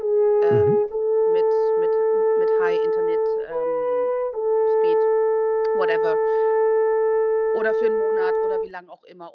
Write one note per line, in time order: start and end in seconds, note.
0.00 0.87 G#4
0.90 3.49 A4
3.49 4.33 B4
4.33 8.68 A4